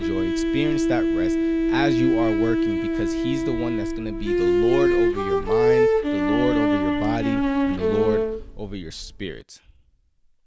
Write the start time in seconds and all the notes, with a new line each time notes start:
0.00 E4
4.26 F4
5.14 G4
5.46 A4
6.03 D4
7.20 C#4
7.79 A3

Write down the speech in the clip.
joy, experience that rest as you are working because He's the one that's going to be the Lord over your mind, the Lord over your body, and the Lord over your spirit.